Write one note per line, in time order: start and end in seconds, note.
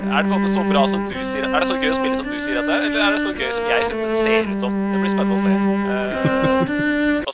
0.00 1.11 G3
1.13 2.24 C4
2.24 3.35 D4
3.37 3.90 A#3
3.90 4.44 A3
4.44 6.11 G3
6.13 6.67 C4
6.67 7.22 D4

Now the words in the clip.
er det på en måte så bra som du sier Er det så gøy å spille som du sier at det er, eller er det så gøy som jeg syns det ser ut som? Det blir spennende å se. Uh, og